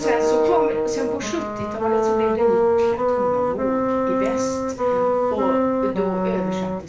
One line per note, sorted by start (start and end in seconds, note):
0.00 1.19 D#3
1.21 1.79 G#3
1.79 2.37 A3
2.37 2.96 A#3
2.96 3.55 B3
3.56 4.75 C4
4.77 5.36 B3
5.36 5.93 C4
5.93 6.82 F#3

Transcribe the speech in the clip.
sen, så kom, sen på 70-talet så blev det en ny Platonovvåg i väst. Mm. Och då översatte